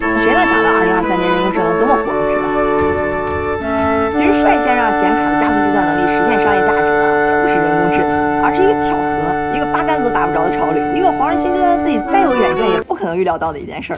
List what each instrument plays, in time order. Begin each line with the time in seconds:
0.00 bassoon A2, clarinet E4, oboe A4, flute C#5
0.53 bassoon A3
1.01 bassoon G#3, flute B4, oboe B4
1.53 bassoon A3, oboe A4, flute C#5
2.03 bassoon D3, clarinet F#4, flute D5
3.59 bassoon A3, clarinet C#4, flute E5
4.11 clarinet D4, bassoon D4, flute F#5
5.15 bassoon D3
11.28 bassoon D4
12.04 bassoon C#4, clarinet E4
12.29 bassoon B3, clarinet F#4, oboe D5
12.55 bassoon A3, oboe C#5